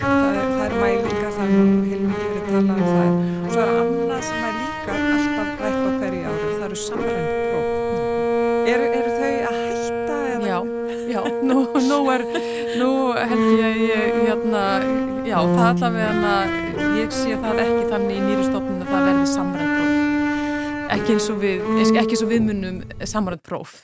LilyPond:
\new Staff \with { instrumentName = "double bass" } { \time 4/4 \tempo 4 = 86 cis'8 c'8 ais8 gis8 g4 gis8 g8 | f4 ais4 dis'4 d'4 | c'4 gis4 ais2~ | ais1~ |
ais2. a4 | ais4 c'4 f4 f'8 e'8 | d'8 c'8 ais4 c'4 cis'4 | d'2 gis4 a4 | }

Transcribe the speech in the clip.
það, það er mælingar, það hefur nú heilmikið verið talað um það er. Og svo er annað sem er líka alltaf rætt á hverju ári og það eru samrænt próf. Mm -hmm. Eru er þau að hætta? Eða? Já, já, nú, nú, er, nú held ég að ég, hérna, já, það allavega, ég sé það ekki þannig í nýrustofninu að það verði samrænt próf ekki eins og við, ekki eins og við munum samanrænt próf.